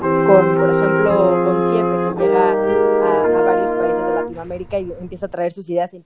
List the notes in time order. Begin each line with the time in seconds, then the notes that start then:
0.00 E3 C4 G4 C5
0.57 A#4
1.07 F3 F4 G#4
2.15 G3 A#3 D#4 G4
2.66 G#3
3.23 A#3 F4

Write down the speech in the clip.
con por ejemplo, Bonsiepe, que llega a, varios países de Latinoamérica y empieza a traer sus ideas.